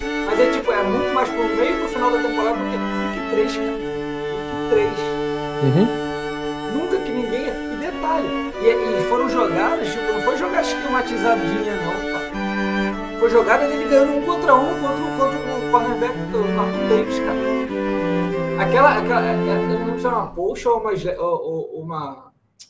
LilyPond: <<
  \new Staff \with { instrumentName = "violin" } { \time 4/4 \tempo 4 = 95 fis''8 e''8 d''4 e''4 fis''4 | e''2 fis''2~ | fis''1~ | fis''4. d''4 e''4 fis''8~ |
fis''8 g''2 fis''4 g''8~ | g''8 e''2 fis''4.~ | fis''2 d''4 c''4 | b'4 c''4 a'2 | }
  \new Staff \with { instrumentName = "violin" } { \time 4/4 a'4 b'4 a'2 | b'4 a'2.~ | a'1~ | a'8 cis''4 b'4. a'4~ |
a'8 b'4 a'2 b'8~ | b'8 a'2.~ a'8~ | a'2 fis'8 f'8 e'8 fis'8 | g'2 f'2 | }
  \new Staff \with { instrumentName = "viola" } { \time 4/4 d'8 e'8 fis'4 e'4 d'4~ | d'4 cis'4 d'2~ | d'1~ | d'8 cis'4 fis'4 e'4 d'8~ |
d'4. e'4 d'4.~ | d'4. cis'4 d'4.~ | d'2 a8 b8 c'4 | d'4 c'2. | }
  \new Staff \with { instrumentName = "cello" } { \time 4/4 d'8 cis'8 b4 cis'4 d'4 | g4 a4 d2~ | d2.~ d8 d'8~ | d'8 ais4 b4 cis'4 d'8~ |
d'8 b4 cis'4 d'4 g8~ | g8 a2 d4.~ | d4. e16 fis8. g8 a4 | g8 f8 e4 f2 | }
>>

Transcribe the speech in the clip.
Mas é tipo, é muito mais para o meio e para o final da temporada do que Week 3, cara. Week 3. Uhum. Nunca que ninguém. E detalhe, e, e, foram jogadas, tipo, não foi jogada esquematizadinha, não, cara. Foi jogada dele ganhando um contra um contra, contra o cornerback, o Carton Davis, cara. Aquela, aquela, é, eu não lembro se era uma post ou uma, ou, uma,